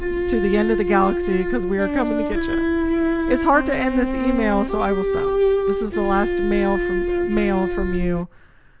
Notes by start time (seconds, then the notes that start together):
0.00 F4
1.76 D4
2.34 E4
3.51 C4
4.68 G4
5.92 F4